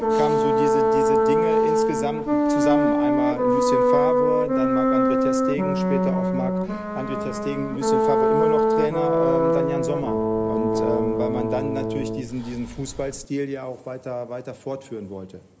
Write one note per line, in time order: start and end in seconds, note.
0.00 2.22 A3
2.25 3.35 D4
3.35 4.46 B3
4.46 5.56 C4
5.56 6.66 F#3
6.66 7.77 G#3
7.80 8.89 A3
8.89 10.00 E3
10.01 12.23 A2